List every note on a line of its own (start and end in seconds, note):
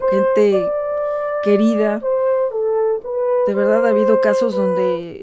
0.00 0.49 C5
0.51 2.02 D5
2.02 2.51 C5
2.51 3.01 A4
3.03 3.53 B4
3.53 4.51 C5
4.51 5.01 B4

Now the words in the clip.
gente querida. De verdad ha habido casos donde